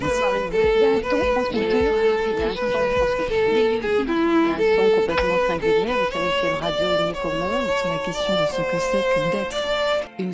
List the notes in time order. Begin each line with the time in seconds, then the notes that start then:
0.00 B4
0.51 A4
1.02 B4
1.53 A4
2.54 B4
3.29 A4
3.81 G#4
4.07 E4
4.58 A4
5.08 B4
5.61 A4
5.87 B4
6.10 C#5
6.62 D5
7.13 C#5
8.14 D5
8.50 C5
9.51 D5